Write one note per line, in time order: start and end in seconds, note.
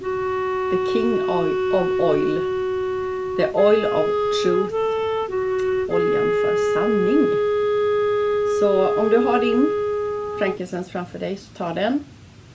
0.00 3.53 F#4
3.54 4.69 G#4
4.69 5.28 A4
5.28 5.87 F#4
5.87 10.57 G#4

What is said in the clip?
the king of oil. The oil of truth. Oljan för sanning. Så om du har din frankincense framför dig så ta den.